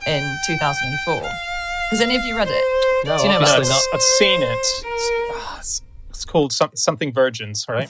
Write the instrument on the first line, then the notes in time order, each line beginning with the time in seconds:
violin
0.00 G5
1.23 F5
2.44 C5
3.05 D5
3.61 C5
4.82 A#4